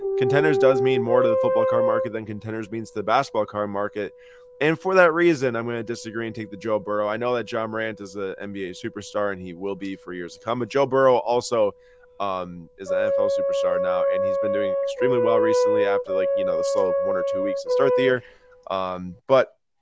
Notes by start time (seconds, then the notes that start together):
0.00 G4
1.06 C5
2.10 B4
12.86 C#5
14.97 B4
16.06 C#5
17.65 B4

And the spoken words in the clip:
contenders does mean more to the football card market than contenders means to the basketball card market. And for that reason, I'm going to disagree and take the Joe Burrow. I know that Ja Morant is an NBA superstar and he will be for years to come, but Joe Burrow also um, is an NFL superstar now, and he's been doing extremely well recently after like you know the slow one or two weeks to start the year. Um, but